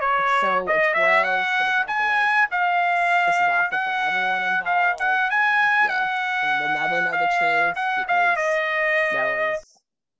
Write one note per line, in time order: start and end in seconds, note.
0.00 0.62 C#5
0.66 0.94 D#5
0.94 1.23 E5
1.23 1.85 F#5
1.87 2.49 G#5
2.51 3.71 F5
3.71 4.63 F#5
4.65 4.96 F5
4.99 5.30 F#5
5.30 5.88 G#5
5.88 7.12 F#5
7.12 7.73 F5
7.75 8.06 F#5
8.08 8.36 F5
8.36 9.60 D#5